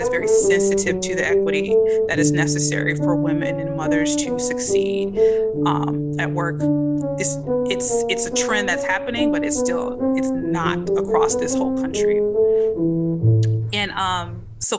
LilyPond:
\new Staff \with { instrumentName = "tuba" } { \time 4/4 \tempo 4 = 141 b8 a8 g4 fis4 g4 | a4 d2 d'4 | cis'4 d'4 b4 g4 | a4 d2~ d8 d'8~ |
d'8 cis'4 b4 ais4 b8~ | b8 cis'4 d'4 b4 c'8~ | c'8 e8 f8 g8 a8 b8 c'4 | gis4 a4 e4 a,4 | }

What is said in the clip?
is very sensitive to the equity that is necessary for women and mothers to succeed um, at work. It's it's it's a trend that's happening, but it's still it's not across this whole country. And um, so,